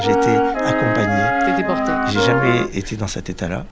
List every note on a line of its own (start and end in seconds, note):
0.00 0.52 A#3
0.00 0.54 C#4
0.00 0.53 A#4
0.00 0.54 F#5
0.52 1.06 C4
0.52 1.07 D#4
0.52 1.86 G#4
0.52 1.07 D#5
1.06 1.59 C#4
1.06 1.62 C#4
1.06 1.59 F5
1.59 2.14 G#3
1.59 2.13 C4
1.59 2.12 D#5
1.86 2.12 F#4
2.13 2.41 A#3
2.13 2.40 C#4
2.13 2.67 F4
2.13 2.70 C#5
2.41 2.67 G#3
2.41 2.68 F4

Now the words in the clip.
J'étais accompagné. T'étais porté. J'ai jamais été dans cet état-là.